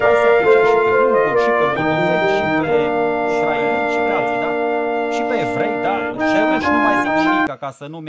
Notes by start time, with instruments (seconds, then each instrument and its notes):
0.00 tuba A#3, trombone A#4, horn D5, trumpet F5
0.43 tuba A3, trombone F4, horn C5
0.64 horn A#4
0.90 horn C5
1.13 trumpet D#5
1.30 tuba A#3, horn A#4, trumpet D5
1.75 tuba D#3, trombone D#4, trumpet G5
1.97 tuba F3
2.19 tuba G3
2.42 tuba D#3
2.62 tuba A#3, trombone D4, trumpet F5
6.15 tuba D#4, trombone D#4, trumpet G5
6.61 tuba D4, trombone F4, trumpet G#5
7.04 trombone D#4, tuba D#4, trumpet G5
7.26 trombone F4